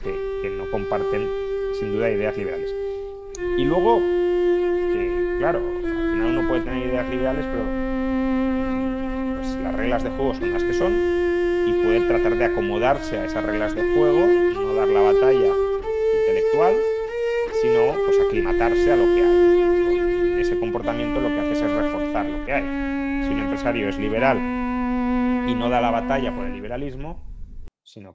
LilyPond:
\new Staff \with { instrumentName = "viola" } { \time 4/4 \tempo 4 = 72 g'1 | f'2. e'4 | c'1~ | c'8 f'2. dis'8~ |
dis'8 f'4 g'4. a'4~ | a'8 ais'8 a'8 g'8 f'2~ | f'4 d'2 cis'4~ | cis'4 b2. | }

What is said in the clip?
que, no comparten sin duda ideas liberales. Y luego, que claro, al final uno puede tener ideas liberales, pero mm, pues las reglas de juego son las que son y puede tratar de acomodarse a esas reglas de juego, no dar la batalla intelectual, sino pues aclimatarse a lo que hay. Y con ese comportamiento lo que haces es reforzar lo que hay. Si un empresario es liberal y no da la batalla por el liberalismo, sino